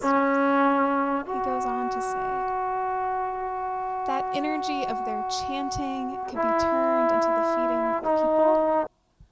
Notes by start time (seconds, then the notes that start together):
0.02 C#4
1.25 F#4
6.35 E4
8.03 D#4